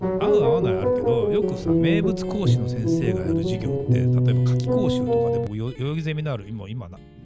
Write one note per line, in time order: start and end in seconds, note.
0.01 0.20 F#3
0.20 0.41 G#3
0.42 0.60 A#3
0.60 0.81 F#3
0.82 1.02 B3
1.03 1.21 A#3
1.21 1.40 G#3
1.40 1.61 F#3
1.65 2.01 E3
2.01 2.42 F#3
2.44 2.83 B2
2.83 3.03 E3
3.05 3.24 F#3
3.24 3.43 E3
3.43 3.63 F#3
3.64 3.84 C#3
3.88 4.66 B2
4.66 5.07 B3
5.07 5.47 A#3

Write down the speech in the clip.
合う合わないあるけどよくさ名物講師の先生がやる授業って例えば夏季講習とかで僕よ代々木ゼミナール今今な